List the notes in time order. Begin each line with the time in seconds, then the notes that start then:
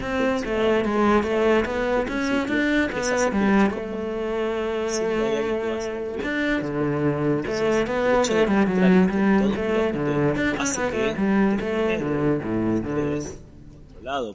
0.01 C4
0.44 A3
0.84 G#3
1.23 A3
1.65 B3
2.08 C#4
2.48 D4
2.92 B3
3.32 G3
3.70 A3
6.23 D4
6.61 D3
7.46 A3
7.86 B3
8.28 A3
8.47 G3
8.67 F#3
9.08 G3
9.55 A3
9.94 D3
10.35 D4
10.57 C#4
10.74 B3
10.92 A3
11.17 G3
11.60 A3
11.99 D3
12.43 A2
12.83 D3